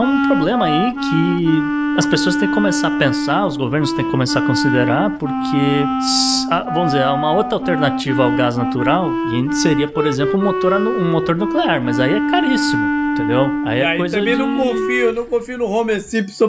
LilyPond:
\new Staff \with { instrumentName = "clarinet" } { \time 4/4 \tempo 4 = 127 cis'4 b4 cis'4 d'4~ | d'1 | e'4 d'2 c'4~ | c'2 b2 |
c'4 d'4 c'8 d'8 e'4 | d'4 a'8 g'8 fis'2 | e'4 d'2.~ | d'2 cis'4 fis'4 | }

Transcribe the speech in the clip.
um problema aí que as pessoas têm que começar a pensar, os governos têm que começar a considerar, porque, vamos dizer, uma outra alternativa ao gás natural seria, por exemplo, um motor, um motor nuclear, mas aí é caríssimo. Entendeu? Aí é Aí coisa também de... não confio, não confio no Homer Simpson